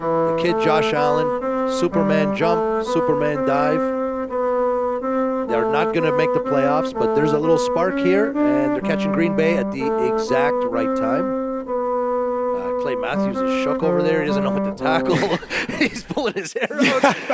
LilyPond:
\new Staff \with { instrumentName = "bassoon" } { \time 4/4 \tempo 4 = 126 e4 a4 b4 c'4 | g4 a4 b4 c'4~ | c'4 b4. c'4 a8~ | a8 b4 c'4 a4 b8~ |
b8 cis'4 d'4 g4.~ | g8 a4 b4 c'4.~ | c'8 b2. g8 | c'4 f4 g4 c4 | }